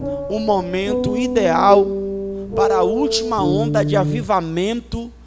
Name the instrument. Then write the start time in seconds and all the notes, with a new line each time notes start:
tuba
0.00 C#4
0.86 B3
1.66 G3
2.52 A3
3.37 D3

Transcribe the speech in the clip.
um momento ideal para a última onda de avivamento